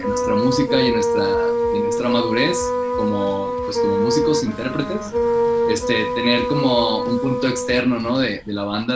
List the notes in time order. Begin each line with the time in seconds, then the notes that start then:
0.00 B3
0.66 A#3
2.04 B3
3.73 A#3
4.45 G#3
5.11 A#3
5.78 B3